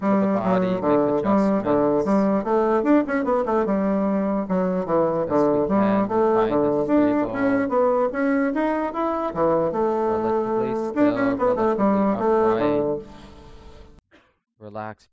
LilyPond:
\new Staff \with { instrumentName = "bassoon" } { \time 4/4 \tempo 4 = 148 g4 fis4 d4 g4 | d4 g4 a4 d'8 cis'8 | b8 a8 g2 fis4 | e4 d4 g4 a4 |
d4 d'4 cis'4 b4 | cis'4 dis'4 e'4 e4 | a2. d'8 cis'8 | b8 a8 g4 a4 d4 | }